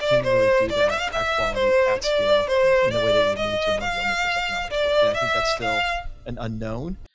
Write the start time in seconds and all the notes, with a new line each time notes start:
0.00 D5
0.23 C5
0.69 D5
0.90 E5
0.98 F5
1.12 E5
1.54 C5
2.03 D5
2.47 C5
2.90 D5
3.35 D#5
3.80 F5
4.70 D5
5.14 E5
5.61 F5